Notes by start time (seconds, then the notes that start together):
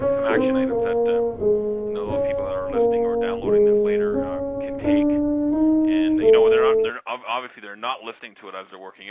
0.00 C#4
0.35 C4
0.69 A#3
1.39 G#3
2.09 C#4
2.73 A#3
3.45 G#3
4.13 C#4
4.84 D4
5.51 D#4
6.21 A3